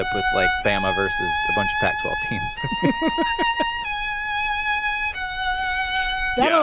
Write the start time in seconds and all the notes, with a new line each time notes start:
0.00 F#5
0.63 G#5
2.56 A#5
3.84 G#5
5.14 F#5